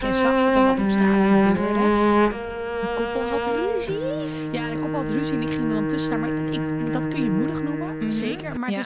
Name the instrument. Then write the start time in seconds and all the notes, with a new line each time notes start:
cello
0.01 C4
0.77 G3
1.56 G#3
2.31 A#3
3.88 D#3